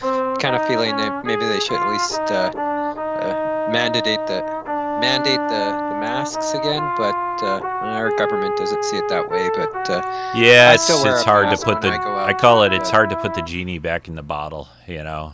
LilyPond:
\new Staff \with { instrumentName = "trombone" } { \time 4/4 \tempo 4 = 142 c'4 dis'4 cis'4 gis'4 | f'4 dis'4 d'4 dis'4~ | dis'2. d'4~ | d'2. dis'4 |
f'2 fis'4 gis'4~ | gis'2 a'4 fis'4~ | fis'4 e'2 d'8 e'8 | fis'2 e'2 | }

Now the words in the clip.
kind of feeling that maybe they should at least uh, uh, mandate the mandate the, the masks again. But uh, our government doesn't see it that way. But uh, Yeah, I it's it's hard to put the I I call it it's hard to put the genie back in the bottle, you know.